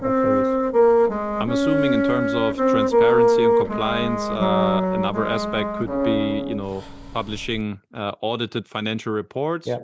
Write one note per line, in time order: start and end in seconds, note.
0.00 0.73 C4
0.73 1.08 A#3
1.08 1.45 G#3
1.45 2.55 C#4
2.56 2.90 C4
2.90 3.64 A#3
3.68 4.38 G#3
4.38 5.11 F#3
5.12 5.85 G#3
5.85 6.59 C#3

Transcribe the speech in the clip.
what there is. I'm assuming in terms of transparency and compliance, uh, another aspect could be, you know, publishing uh, audited financial reports, yeah.